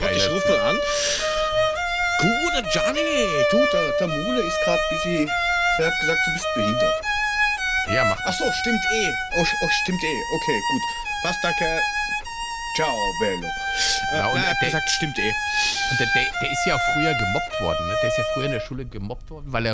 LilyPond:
\new Staff \with { instrumentName = "violin" } { \time 4/4 \tempo 4 = 103 d''2 dis''4 f''4~ | f''8 dis''8 d''2 dis''4~ | dis''4 f''4 fis''4 dis''4 | gis''4 fis''8 e''8 fis''2 |
gis''4 ais''2 gis''4~ | gis''4 ais''2 g''4~ | g''2 gis''4 g''4 | f''2 dis''2 | }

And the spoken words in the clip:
warte, ich rufe mal an. Guter Gianni, du, der, der Mule ist gerade busy. Er hat gesagt, du bist behindert. Ja, macht Ach so, stimmt eh. Oh, oh, stimmt eh. Okay, gut. Passt, danke. Ciao, Bello. Äh, und na, er hat der- gesagt, stimmt eh. Und der, der, der ist ja auch früher gemobbt worden. Ne? Der ist ja früher in der Schule gemobbt worden, weil er